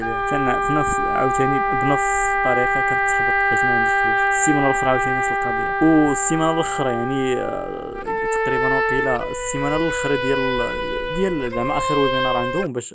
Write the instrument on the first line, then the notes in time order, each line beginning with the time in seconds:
oboe
0.00 G4
8.05 A4
9.19 B4
11.51 C5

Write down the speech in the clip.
وت scale يها في نفس عاوتاني بنفس الطريقة كانت تحبط حيت ما عنديش فلوس. السيمانة الأخرى عاوتاني نفس القضية. والسيمانة الأخرى يعني آه، تقريبا وقيلا السيمانة الأخرى ديال ديال زعما آخر webinar عندهم باش